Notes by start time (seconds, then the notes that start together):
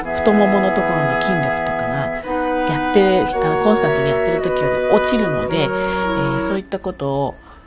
0.00 E3 B3 G#4 E5
2.22 B3 D#4 B4 F#5
3.31 A#3 F#4 C#5
3.85 E5
4.39 B3 B4 D#5
5.48 F#3 A#4 C#5
6.04 E4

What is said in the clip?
太もものところの筋力とかがやってあのコンスタントにやってる時より落ちるので、えー、そういったことを